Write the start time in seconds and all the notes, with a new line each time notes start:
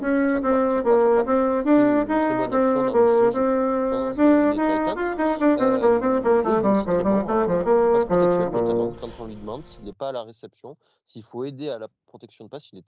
0.00 C#4
0.42 C4
0.83 A#3
1.25 C4
1.64 D4
2.08 D#4
2.50 C4
2.92 A#3
3.32 C4
4.16 D4
4.56 D#4
4.95 F4
5.17 D#4
5.40 D4
5.58 C4
5.81 A#3
6.00 C4
6.23 A#3
6.43 A3
6.62 G3
6.86 F3
7.03 G3
7.27 A3
7.47 F3
7.64 A#3
8.09 F3
8.51 A#2